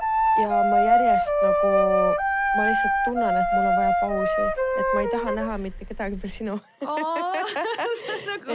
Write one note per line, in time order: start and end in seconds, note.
0.00 0.47 A5
0.48 1.26 F5
1.26 2.17 D5
2.17 3.11 G5
3.14 4.08 F5
4.08 4.54 D#5
4.56 5.03 C5
5.03 5.25 A#4
5.25 5.37 C5
5.37 5.48 C#5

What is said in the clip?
ja ma järjest nagu ma lihtsalt tunnen, et mul on vaja pausi, et ma ei taha näha mitte kedagi peale sinu nagu...